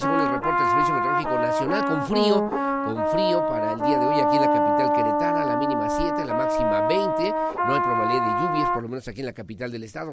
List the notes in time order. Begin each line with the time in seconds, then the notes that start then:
0.01 C#4
0.42 F4
1.24 D#4
1.68 C#4
2.09 G#3
2.53 C#4
2.95 D#4
3.78 D4
6.28 D#4
7.57 F4